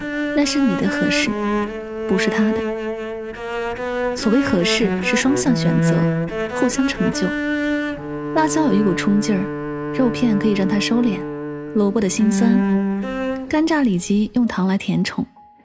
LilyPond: \new Staff \with { instrumentName = "cello" } { \time 4/4 \tempo 4 = 143 d'4 cis'4 d'4 gis4 | a1 | ais4 b4 cis'4 a8 fis8 | b8 b,8 e2 a8 b8 |
cis'8 a8 d'2 d4~ | d1~ | d1~ | d4 g2 c'4 | }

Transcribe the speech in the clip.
那是你的合适，不是他的。所谓合适是双向选择，互相成就。辣椒有一股冲劲儿，肉片可以让它收敛；萝卜的心酸，干榨里脊用糖来填充。